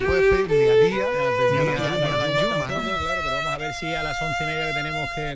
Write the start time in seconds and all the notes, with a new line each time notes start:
0.00 G4
0.48 A4
0.90 B4
1.78 D5
2.69 E5
3.58 F5